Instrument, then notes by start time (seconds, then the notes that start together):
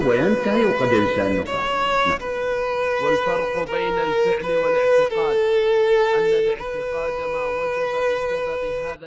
violin
0.00 B4
1.46 C#5
2.19 B4
3.67 A#4
4.42 B4
5.10 A4
6.58 B4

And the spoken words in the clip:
وينتهي وقد ينسى أنه فعل نعم. والفرق بين الفعل والاعتقاد أن الاعتقاد ما وجب بهذا